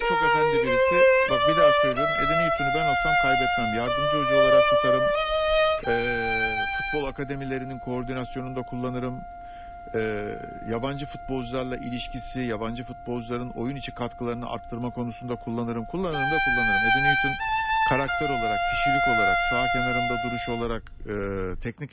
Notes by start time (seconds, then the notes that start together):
0.00 A#4
0.65 C5
1.28 D5
1.96 E5
2.57 F5
3.86 D5
5.14 D#5
5.83 G5
7.09 F5
16.12 G5
17.39 A5
18.07 F5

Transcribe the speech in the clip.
çok efendi birisi. Bak bir daha söylüyorum. Eddie Newton'u ben olsam kaybetmem. Yardımcı hoca olarak tutarım. E, futbol akademilerinin koordinasyonunda kullanırım. E, yabancı futbolcularla ilişkisi, yabancı futbolcuların oyun içi katkılarını arttırma konusunda kullanırım. Kullanırım da kullanırım. Eddie Newton karakter olarak, kişilik olarak, sağ kenarında duruş olarak, e, teknik